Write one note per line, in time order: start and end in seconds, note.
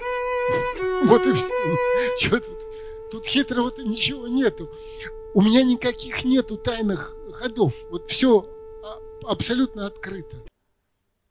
0.00 0.75 B4
0.78 1.49 F#4
1.49 2.20 B4
2.20 10.45 A4